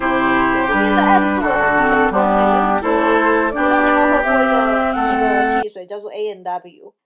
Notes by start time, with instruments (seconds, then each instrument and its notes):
0.00 bassoon C3, clarinet E4, oboe G4, flute C5
0.68 bassoon G3, clarinet D4, flute B4
1.40 bassoon D3, oboe F#4, flute A4
1.76 clarinet C4
2.09 bassoon G3, clarinet B3, oboe D4, flute G4
2.81 bassoon A3, clarinet E4, oboe A4, flute C5
3.51 bassoon B3, clarinet D4, oboe G4, flute D5
4.23 clarinet C4, bassoon C4, flute E5
4.92 bassoon A3, oboe A4, flute F#5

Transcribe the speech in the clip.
没错，这边的 app 做的很成功诶，就是说，我不知道你有没有喝过一个一个汽水叫做 A N W。